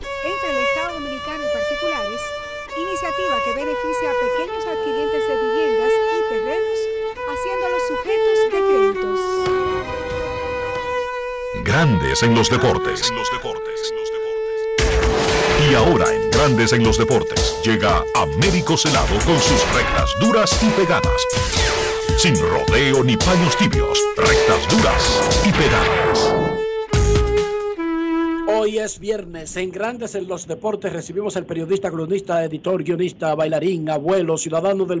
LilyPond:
\new Staff \with { instrumentName = "violin" } { \time 4/4 \tempo 4 = 67 cis''4 d''2 cis''4 | b'4 a'2. | b'4 a'8 g'8 fis'4 b'4~ | b'4 ais'4 fis'8 b'8 a'4~ |
a'1~ | a'4. b'8 cis''4 b'4 | a'2 b'8 gis'8 a'8 b'8~ | b'8 a'4. gis'4 e'4 | }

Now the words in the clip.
entre el Estado Dominicano y particulares, iniciativa que beneficia a pequeños adquirientes de viviendas y terrenos, haciéndolos sujetos de créditos. Grandes en los deportes. Y ahora en Grandes en los deportes llega Américo Celado con sus rectas duras y pegadas. Sin rodeo ni paños tibios, rectas duras y pegadas. Hoy es viernes. En Grandes en los Deportes recibimos al periodista, cronista, editor, guionista, bailarín, abuelo, ciudadano del